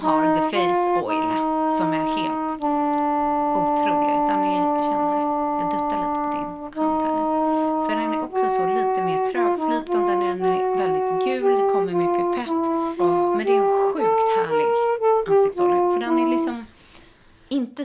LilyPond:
\new Staff \with { instrumentName = "saxophone" } { \time 4/4 \tempo 4 = 116 dis'4 f'4 dis'2~ | dis'4 d'2.~ | d'1~ | d'4 dis'2. |
fis'2 f'8 dis'8 f'4 | fis'2 g'4 f'4 | e'4 f'4 g'4 a'4 | ais'4 a'8 g'8 f'4 e'4 | }